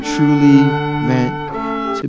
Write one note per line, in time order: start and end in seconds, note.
0.00 1.49 D4
0.00 0.48 D4
0.00 1.77 A4
0.00 1.51 F#5
0.48 1.49 D3
1.49 2.02 A3
1.49 1.99 C#4
1.49 2.02 E5
1.81 2.02 G4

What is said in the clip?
truly meant to